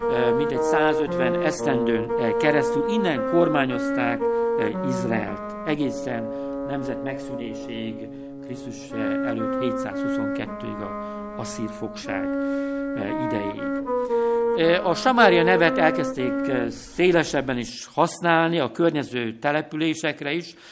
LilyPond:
\new Staff \with { instrumentName = "bassoon" } { \time 4/4 \tempo 4 = 115 ais4 dis4 f4 ais,4 | ais2 c'4 cis'4 | ais4 fis4 gis4 cis4~ | cis1~ |
cis4 cis'4 c'4 cis'4 | gis2. cis'4~ | cis'4 dis'4 cis'8 b8 ais4 | gis4 ais4 c'4 cis'4 | }